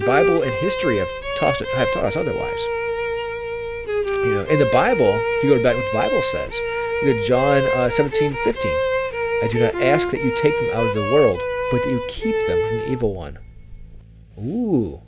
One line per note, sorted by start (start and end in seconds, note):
0.00 0.40 G4
0.40 1.21 C5
1.21 1.62 C#5
1.63 2.03 C5
2.04 3.86 A#4
3.86 4.04 G#4
4.04 4.45 G4
4.46 4.86 C5
4.86 5.66 A#4
5.66 6.47 C5
6.50 7.31 A#4
7.31 7.87 C5
7.87 8.07 A#4
8.11 8.31 A4
8.32 8.52 A#4
8.55 9.11 C5
9.11 9.51 A#4
9.53 9.73 A4
9.73 10.13 F4
10.15 10.75 A#4
10.75 10.95 B4
10.95 11.33 C#5
11.33 12.14 B4
12.20 13.01 A4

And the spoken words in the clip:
bible and history have taught, have taught us otherwise. You know in the bible if you go back what the bible says look at john uh, 17 15 I do not ask that you take them out of the world, but that you keep them from the evil one. Ooh,